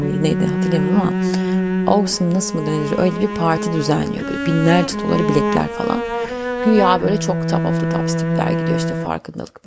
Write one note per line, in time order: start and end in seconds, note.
0.00 2.09 F#3
2.09 4.18 G#3
4.21 4.91 C#4
4.91 5.60 G#3
5.60 6.29 A#3
6.29 6.98 B3
7.01 9.07 E3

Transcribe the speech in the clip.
miydi neydi hatırlayamadım ama Awesomeness mıdır nedir öyle bir parti düzenliyor böyle binlerce doları biletler falan. Güya böyle çok top of the tops tipler gidiyor işte farkındalık